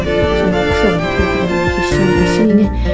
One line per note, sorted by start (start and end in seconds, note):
0.00 1.00 D4
0.00 0.27 F4
0.00 0.53 A4
0.00 0.48 D5
0.28 0.50 G4
0.50 0.98 A4
0.50 1.01 D5
0.50 0.97 F5
0.97 1.48 E4
0.97 1.47 G4
0.97 1.98 C5
0.97 1.46 G5
1.48 1.93 F4
1.48 2.45 F4
1.48 1.93 A5
1.93 2.41 D4
1.93 2.41 A#5
1.99 2.46 A#4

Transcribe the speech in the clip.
その癖をね取るためにも必死に必死にね、